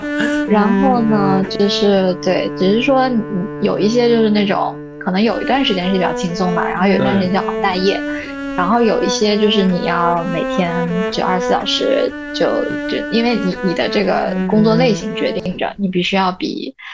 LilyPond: \new Staff \with { instrumentName = "cello" } { \time 4/4 \tempo 4 = 124 d'4 g4 d4 a4 | d1~ | d2. d'8 cis'8 | b4 a4 g4 a4 |
d'4 cis'4 b4 a4 | b4 c'4 b8 a8 b4 | cis'4 d'2~ d'8 cis'8 | b8 a8 gis8 fis8 e4 a4 | }